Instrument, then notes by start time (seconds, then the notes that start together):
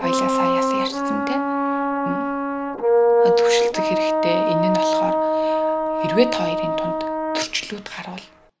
trombone
0.00 C4
0.90 C#4
2.79 A#3
3.73 D#4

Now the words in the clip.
хоёлаа саяас ярьсан те. Төвшөлтөх хэрэгтэй. Энэ нь болохоор хэрвээ та хоёрын тунд төрчлүүд гарвал